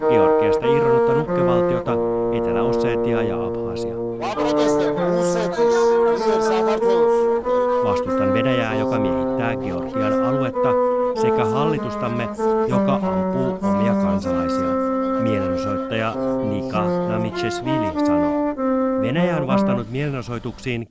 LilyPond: \new Staff \with { instrumentName = "bassoon" } { \time 4/4 \tempo 4 = 97 dis4 ais4 f4 ais,4~ | ais,2. d4 | f4 ais4 a4 ais4 | b4 c'4 c2 |
c'4 b4 a4 gis4 | a8 g8 fis4 g4 c'4~ | c'2 c4 f4 | f'8 dis'8 d'4 c'4 f8 g8 | }